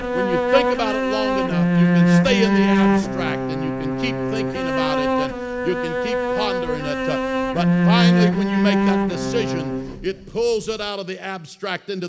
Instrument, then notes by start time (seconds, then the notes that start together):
cello
0.00 B3
0.75 C4
1.49 F3
2.26 G3
3.02 C3
4.54 C4
5.30 B3
6.80 C4
7.57 F3
8.34 G3
9.10 C3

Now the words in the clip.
when you think about it long enough, you can stay in the abstract and you can keep thinking about it and you can keep pondering it. Uh, but finally, when you make that decision, it pulls it out of the abstract into